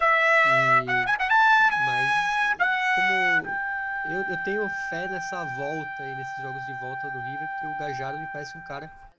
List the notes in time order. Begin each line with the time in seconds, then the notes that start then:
0.00 E5
0.87 F#5
1.06 G#5
1.19 F#5
1.29 A5
1.70 G#5
2.59 F#5
3.43 G5